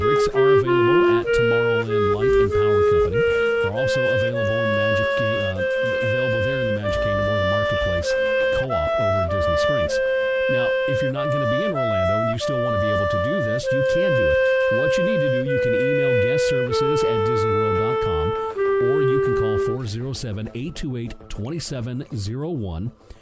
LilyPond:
\new Staff \with { instrumentName = "clarinet" } { \time 4/4 \tempo 4 = 97 gis'8 g'8 f'4 ais'4 gis'8 g'8 | gis'4 ais'4 c''4 cis''4~ | cis''4 c''2 d''4~ | d''4 c''4 e''4 d''4 |
c''2 d''4 e''4 | d''2 c''2~ | c''4 b'2 a'4~ | a'2 g'2 | }